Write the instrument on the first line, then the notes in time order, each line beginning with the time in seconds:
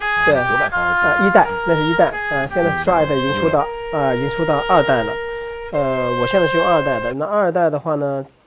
oboe
0.00 G#4
0.34 G4
0.71 F4
1.44 A#4
2.11 G#4
2.50 G4
2.85 C5
3.58 A#4
5.73 C5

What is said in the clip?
对，九百块我记得。啊，一代那是一代，呃，现在 Stride 已经出到啊，已经出到二代了。呃，我现在是用二代的，那二代的话呢，